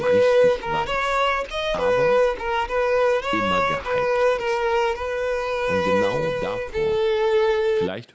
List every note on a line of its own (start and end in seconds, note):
0.00 0.58 B4
0.61 0.86 A#4
0.86 1.44 C#5
1.50 1.77 D#5
1.77 2.36 B4
2.39 2.68 A#4
2.68 3.22 B4
3.22 3.80 C#5
3.84 4.38 B4
4.38 4.95 A#4
4.95 6.70 B4
6.73 7.88 A4